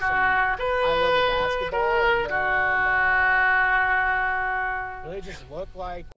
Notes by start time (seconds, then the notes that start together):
0.00 F#4
0.58 B4
1.72 A#4
2.29 F#4